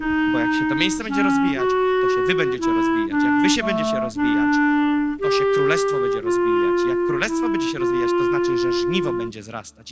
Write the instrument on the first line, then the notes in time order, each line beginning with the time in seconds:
clarinet
0.00 D#4
1.07 C#4
1.55 F#4
2.58 E4
3.08 D4
3.58 A3
4.15 D4
5.18 G4
6.22 F4
7.24 E4
7.76 F4